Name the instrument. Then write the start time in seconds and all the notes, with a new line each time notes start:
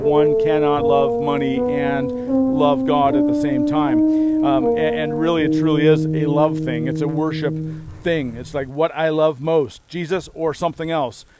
tuba
0.00 A3
0.78 A#3
1.53 B3
2.27 C4
3.09 D4
3.84 D#4
4.60 A#3
5.37 D#3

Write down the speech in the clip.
one cannot love money and love God at the same time. Um, and, and really, it truly is a love thing. It's a worship thing. It's like what I love most Jesus or something else.